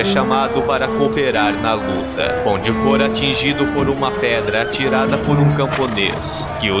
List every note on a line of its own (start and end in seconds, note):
0.00 0.20 G3
0.20 0.42 A3
0.42 0.85 A#3
0.85 1.30 A3
1.33 1.75 D4
1.75 2.19 C4
2.21 2.63 B3
2.63 3.51 A3
3.52 3.96 D4
3.97 4.84 G#3
4.84 5.27 A3
5.27 5.71 D3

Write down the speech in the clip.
é chamado para cooperar na luta, onde for atingido por uma pedra atirada por um camponês, que o